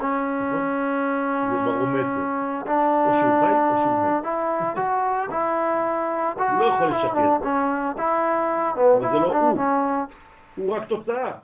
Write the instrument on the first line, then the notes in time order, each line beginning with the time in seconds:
trombone
0.00 C#4
2.66 D4
4.23 E4
4.76 F#4
5.30 E4
6.38 F#4
6.91 E4
7.13 D4
7.43 C#4
7.97 E4
8.75 B3
9.01 E4
9.32 D4
9.55 C#4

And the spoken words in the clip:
נכון? זה ברומטר. או שהוא חי או שהוא מת. הוא לא יכול לשקר. אבל זה לא הוא. הוא רק תוצאה,